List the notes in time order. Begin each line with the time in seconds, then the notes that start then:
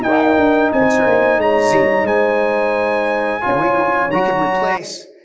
0.00 D#4 A#4 G5
0.36 D4
0.72 C4 C5 G#5
1.05 A#3
1.37 G#3 C#5 A#5
1.71 G3
2.03 G#3 C5 G#5
3.40 C#4 F4 C#5
4.10 F#3 F#4 A#5